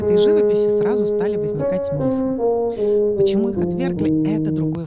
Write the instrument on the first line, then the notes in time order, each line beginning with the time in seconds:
tuba
0.00 G#3
1.59 C#4
1.99 C4
2.38 A#3
2.76 G#3
3.15 G3
3.56 F3
3.96 D#3